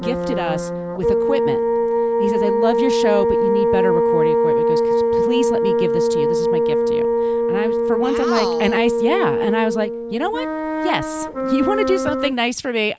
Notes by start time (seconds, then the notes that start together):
0.00 F3
1.01 A#3
10.32 D#4
11.33 C4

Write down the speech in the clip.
gifted us with equipment. He says, I love your show, but you need better recording equipment. He goes, please let me give this to you. This is my gift to you. And I, for once, I'm like, and I, yeah. And I was like, you know what? Yes. You want to do something nice for me?